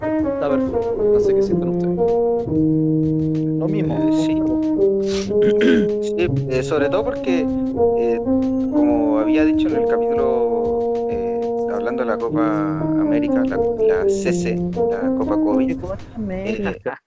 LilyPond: \new Staff \with { instrumentName = "tuba" } { \time 4/4 \tempo 4 = 122 dis'8 cis'8 c'8 ais8 gis8 g8 f4 | ais4 dis2. | dis'4.~ dis'16 g4 gis4~ gis16~ | gis8. cis4 cis'4 c'4 ais16~ |
ais8. c'4 d'4 dis'4 ais16~ | ais1~ | ais4 dis4 dis'8 d'8 c'8 ais8 | a8 g8 f4 ais8 c'8 dis'8 c'8 | }